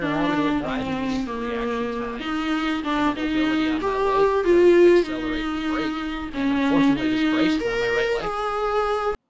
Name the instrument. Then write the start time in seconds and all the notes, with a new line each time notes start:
viola
0.01 D4
0.63 C4
1.26 A#3
2.20 D#4
2.83 D4
3.16 D#4
3.81 G4
4.44 F4
5.03 D#4
6.34 C#4
6.96 D#4
7.60 A#4
8.20 G#4